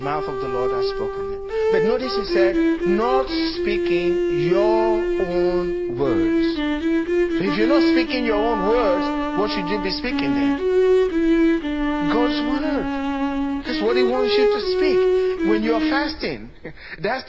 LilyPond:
\new Staff \with { instrumentName = "viola" } { \time 4/4 \tempo 4 = 119 g'2. a'4 | g'8 f'8 e'8 f'8 g'8 e'8 f'4~ | f'1 | e'4 d'8 e'8 f'8 e'16 d'16 e'4 |
d'1 | cis'4 fis'4 e'4 d'4~ | d'4 cis'2 dis'8 fis'8 | gis'4 fis'4. e'8 dis'4 | }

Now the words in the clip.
mouth of the Lord has spoken it. But notice he said, not speaking your own words. So if you're not speaking your own words, what should you be speaking then? God's word. That's what He wants you to speak. When you're fasting, that's